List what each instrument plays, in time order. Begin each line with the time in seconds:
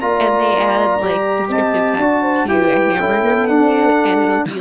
0.00 tuba A#3, trombone F4, horn D5, trumpet A#5
1.01 tuba G3, trombone G4
1.48 tuba C4, horn D#5, trumpet A5
1.96 tuba D4, trombone F#4, horn D5
2.22 horn C5
2.48 tuba E4, trombone G4, horn B4, trumpet G5
2.97 tuba C#4, trombone E4, horn A4
3.47 trombone D4, tuba D4, trumpet F#5